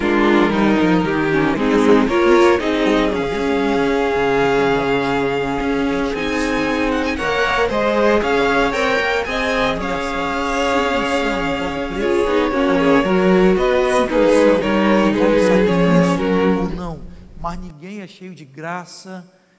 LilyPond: <<
  \new Staff \with { instrumentName = "violin" } { \time 4/4 \tempo 4 = 115 ais'2. gis'4 | cis''4 dis''4 f''2~ | f''2.~ f''8. gis''16~ | gis''4~ gis''16 fis''16 gis''16 fis''4 dis''4 f''16~ |
f''8. g''4 gis''4 f''4~ f''16~ | f''2. cis''4~ | cis''2 dis''4 b'4 | cis''4 b'4 cis''4 ais'4 | }
  \new Staff \with { instrumentName = "violin" } { \time 4/4 f'4 dis'4 g'4 dis'4 | ais'4 gis'2.~ | gis'1~ | gis'4.~ gis'16 cis''4 c''4 cis''16~ |
cis''4.~ cis''16 dis''4 cis''4~ cis''16~ | cis''2. gis'4 | fis'8 gis'8 ais'4 b'4 dis'4 | ais'4 gis'2 fis'4 | }
  \new Staff \with { instrumentName = "viola" } { \time 4/4 d'4 dis'4. cis'8 c'4 | f'4 dis'4 cis'2~ | cis'2.~ cis'8. dis'16~ | dis'4.~ dis'16 ais'4 gis'4~ gis'16~ |
gis'8. ais'4 gis'2~ gis'16~ | gis'2. f'8 dis'8 | cis'4 fis'2 gis'4 | dis'2 cis'2 | }
  \new Staff \with { instrumentName = "cello" } { \time 4/4 gis4 g8 f8 dis4 gis4 | ais4 c'4 cis'2 | cis2~ cis8. cis'4 c'16~ | c'4.~ c'16 ais4 gis4 cis'16~ |
cis'8. c'8 ais8 c'4 cis'4~ cis'16~ | cis'2.~ cis'8 b8 | ais4 fis4 b4 ais8 gis8 | g4 gis8 fis8 f4 fis4 | }
>>